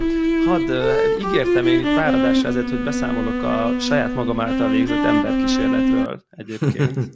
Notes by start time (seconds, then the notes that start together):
0.00 E4
0.80 A4
1.22 G4
1.43 F4
1.63 E4
1.82 D4
2.03 C4
2.45 B3
4.45 C4
4.88 D4
5.25 C4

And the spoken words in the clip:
hadd ígértem én itt pár adásra ezért, hogy beszámolok a saját magam által végzett emberkísérletről egyébként.